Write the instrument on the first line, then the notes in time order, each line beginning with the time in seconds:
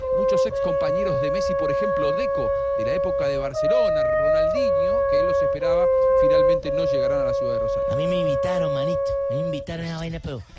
horn
0.00 C5
0.49 C#5
3.54 D#5
4.54 C#5
5.59 C5
6.62 C#5